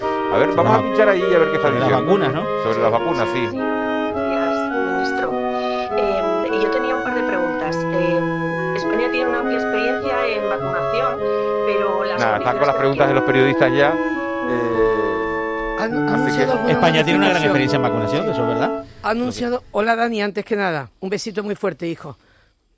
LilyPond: <<
  \new Staff \with { instrumentName = "clarinet" } { \time 4/4 \tempo 4 = 102 dis''1~ | dis''4 cis''4 dis''4 e''4 | fis''4 dis''4 e''4 fis''4~ | fis''4 gis''2. |
fis''4 e''8 dis''8 e''4 dis''4~ | dis''4 e''4 fis''4 gis''4~ | gis''4 a''2 fis''4 | g''4 fis''4 e''2 | }
  \new Staff \with { instrumentName = "saxophone" } { \time 4/4 ais'4 c''4 cis''2 | c''4 ais'4 gis'2 | fis'2 gis'4 cis''4 | b'2.~ b'8 cis''8 |
dis''4 cis''8 c''8 cis''4 c''4~ | c''4 cis''4 b'2 | cis''2. a'4~ | a'2 b'4 a'4 | }
  \new Staff \with { instrumentName = "clarinet" } { \time 4/4 g'4. gis'8 ais'4 gis'8 g'8 | gis'4 f'4 dis'4 cis'4~ | cis'4 b4. e'4. | dis'4 e'4. fis'8 gis'4~ |
gis'1~ | gis'2 fis'4 e'4~ | e'2. d'4 | a4 d'2 cis'4 | }
  \new Staff \with { instrumentName = "tuba" } { \time 4/4 dis'8 d'8 c'4 g4 dis4 | gis4 ais4 c'4 cis'4 | ais4 b4 gis4 a4 | b4 e2 e'4 |
c'4 cis'4 cis4 gis4~ | gis4 cis'4 dis'4 e'8 dis'8 | cis'8 b8 a2 d4 | cis'4 d'4 gis4 a4 | }
>>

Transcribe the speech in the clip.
A ver, Sobre vamos las a pinchar ahí y a ver qué está sobre las diciendo. vacunas, ¿no? Sobre las vacunas, sí. Sí, hola, buenos días, ministro. Eh, yo tenía un par de preguntas. Eh, España tiene una amplia experiencia en vacunación, pero las Nada, están con las preguntas de los periodistas ya. eh, ¿Han anunciado que- alguna España tiene una gran experiencia en vacunación, eso es verdad. Ha anunciado. Hola Dani, antes que nada, un besito muy fuerte, hijo.